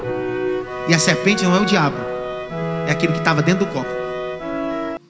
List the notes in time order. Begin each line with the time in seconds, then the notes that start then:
0.00 B2 D#4 F#4 B4
0.60 B3 F#4 B4
0.67 D#5
1.26 A#3 C#5 F#5
1.90 B3 B4 D#5
2.48 E3 G#4 E5
3.77 B3 F#4 D#5
4.38 C#4 E4 E5
4.70 A#4